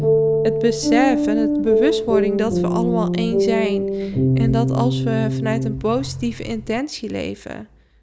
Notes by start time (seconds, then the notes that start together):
0.00 A3
0.82 D4
1.65 A3
2.08 G3
2.50 F3
3.31 G3
4.15 C3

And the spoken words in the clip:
het besef en het bewustwording dat we allemaal één zijn. En dat als we vanuit een positieve intentie leven